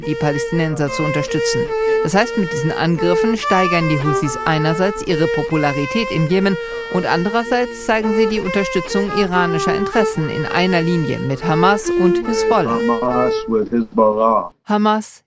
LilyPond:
\new Staff \with { instrumentName = "viola" } { \time 4/4 \tempo 4 = 142 ais'2 c''4 ais'4 | a'4 ais'2 a'4 | d''4 c''8 g'8 a'2 | ais'4 c''2 ais'4~ |
ais'2. a'8. ais'16 | c''4 ais'8 gis'8 g'4. a'8 | ais'2. a'4 | f'4 a'4 ais'4 a'4 | }